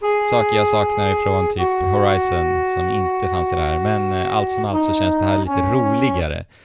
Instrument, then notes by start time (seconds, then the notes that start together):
saxophone
0.01 G#4
1.55 F#4
4.69 D#4
5.44 C#4